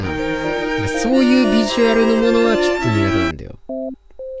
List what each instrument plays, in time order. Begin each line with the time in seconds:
0.00 cello D#3, viola D#4, violin A#4 G5
0.57 cello D#4
1.10 cello D4, viola F4, violin D5 A#5
1.67 cello E4, viola G4, violin C5
2.22 cello F4, viola F4, violin A5
2.50 violin D5
2.77 cello C#4, viola E4, violin E5
3.07 violin G5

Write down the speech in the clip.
なんかそういうビジュアルのものはちょっと苦手なんだよ。